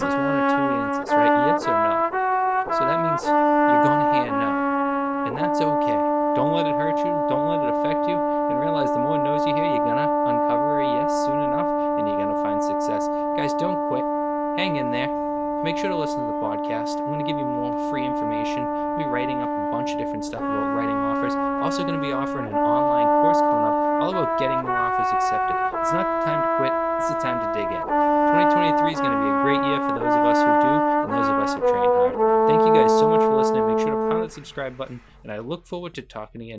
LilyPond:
\new Staff \with { instrumentName = "trombone" } { \time 4/4 \tempo 4 = 56 cis'4 d'8 e'8 fis'8 e'8 d'4 | cis'4 d'2.~ | d'1~ | d'1~ |
d'2. cis'4~ | cis'4 d'4. e'8 fis'4 | e'2 d'4 cis'4 | d'4 cis'8 b8 a2 | }